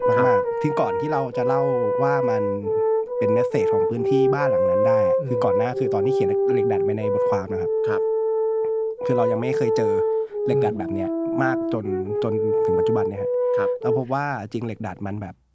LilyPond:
\new Staff \with { instrumentName = "horn" } { \time 4/4 \tempo 4 = 137 b'4 ais'2 b'4~ | b'2 a'4 b'4 | a'4 g'4 c''2 | b'4 g'2. |
b'4 a'2.~ | a'8 b'4 a'2 gis'8~ | gis'8 e'2~ e'8 fis'8 gis'8 | a'2 b'4. a'8 | }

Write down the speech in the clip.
มากๆที่ก่อนที่เราจะเล่าว่ามัน เป็น message ของพื้นที่บ้านหลังนั้นได้ คือก่อนหน้าคือตอนที่เขียนเหล็กดัดไปในบทความนะครับ ครับ คือเรายังไม่เคยเจอเหล็กดัดแบบเนี้ยมากจนจนถึงปัจจุบันเนี่ยฮะครับเราพบว่าจริงเหล็กดัดมันแบบ